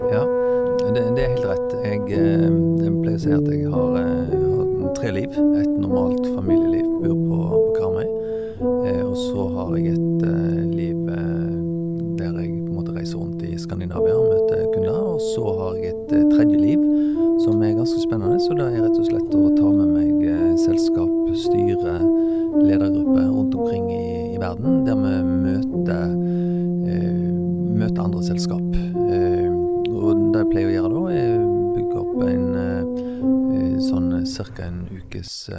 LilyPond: \new Staff \with { instrumentName = "tuba" } { \time 4/4 \tempo 4 = 56 b2 e4 d8 b8 | fis'8 cis'8 d'8 b8 e'8 e8 a4 | b4 e2.~ | e4 a2 d'4 |
e'4 f'8 e'8 d'4 e'4 | f'8 e'8 d'8 c'8 ais4 c'4 | f2. f'4 | e'4 f'4 b4 c'4 | }